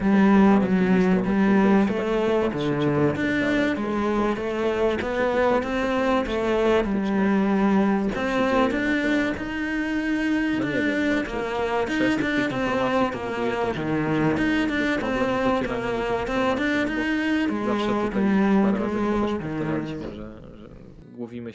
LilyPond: \new Staff \with { instrumentName = "cello" } { \time 4/4 \tempo 4 = 96 g4 fis4 g4 a4 | d4 d'4 gis4 a4 | b4 c'4 a4 g4~ | g4 c'4 d'4 dis'4~ |
dis'4 d'4 ais4 dis'8 d'8 | c'4 ais4 dis4 dis'8 d'8 | c'4 ais4 c'8 d'8 dis'4 | gis4 g4 gis4 dis4 | }